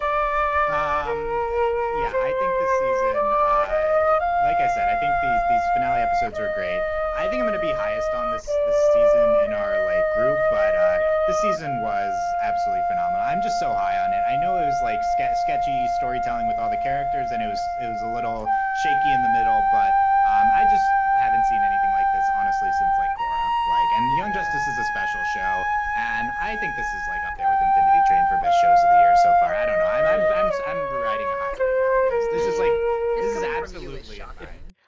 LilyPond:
\new Staff \with { instrumentName = "flute" } { \time 4/4 \tempo 4 = 57 d''4 ais'4 c''4 d''8 dis''8 | f''2 dis''2 | d''4 dis''2 f''4~ | f''1~ |
f''4. g''2~ g''8~ | g''2 ais''4 gis''4~ | gis''2 g''4 f''4 | dis''4 cis''4 c''8 ais'4. | }